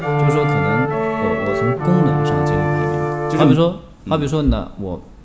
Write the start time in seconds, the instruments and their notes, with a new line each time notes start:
0.00 double bass D3, horn A4, saxophone D5, trumpet F5
0.89 double bass A3, saxophone C#5, trumpet E5
1.37 horn G4
1.77 double bass D3, horn F4, saxophone A4, trumpet D5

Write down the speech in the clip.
就是说可能我我从功能上进行排名，就是好比说嗯好比说呢，我